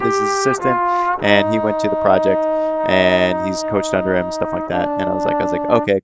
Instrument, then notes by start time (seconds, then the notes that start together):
trombone
0.00 G4
0.59 F4
1.18 D#4
4.71 D4